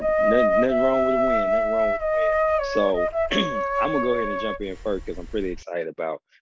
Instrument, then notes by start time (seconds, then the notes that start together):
flute
0.00 D#5
0.67 E5
1.99 D#5
2.58 C#5
2.93 D#5
3.12 E5
3.30 C#5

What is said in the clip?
Nothing, nothing wrong with a win. Nothing wrong with a win. So I'm gonna go ahead and jump in first because I'm pretty excited about